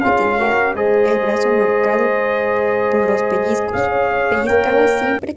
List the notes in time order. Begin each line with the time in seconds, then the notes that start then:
0.00 C#4 F4 G#4 F5
0.38 F#4 A#4
0.74 G#3 G#4 C5 D#5
3.72 C#4 C#5 F5
4.46 A#3 A#4 G5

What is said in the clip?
me tenía el brazo marcado por los pellizcos. Pellizcaba siempre